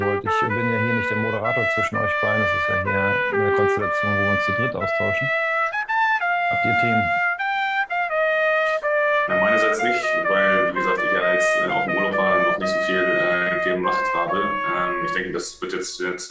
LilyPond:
\new Staff \with { instrumentName = "trumpet" } { \time 4/4 \tempo 4 = 126 g'8 a'8 b'2 e''4 | d''2 b'4 g'4 | d''2 e''2 | gis''16 a''8. f''2~ f''8 g''8~ |
g''8 f''8 dis''4. d''4 dis''8~ | dis''8 f''8 dis''8 d''4 c''8 d''8 dis''8~ | dis''8 f''8 dis''8 d''4 dis''4.~ | dis''4 c''4 cis''2 | }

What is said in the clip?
wollt? Ich bin ja hier nicht der Moderator zwischen euch beiden. Es ist ja hier eine Konstellation, wo wir uns zu dritt austauschen. Habt ihr Themen? Ja, meinerseits nicht, weil, wie gesagt, ich ja jetzt äh, auch im Urlaub war, noch nicht so viel äh, gemacht habe. Ähm, ich denke, das wird jetzt, jetzt